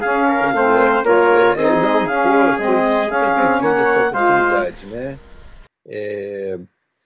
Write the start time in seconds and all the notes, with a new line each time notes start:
0.00 C#4 G#4 F5
0.28 A#4
0.52 A3 C4 C5
1.03 A#3 F4 A#4 C#5
1.55 C4 D#4 G#4 D#5
2.06 C#4 F5
2.58 G#3 C4 D#5
3.07 C#4 F5
3.36 C4
3.60 A#3 C#5 F#5
4.13 G#3 F4 C5 F5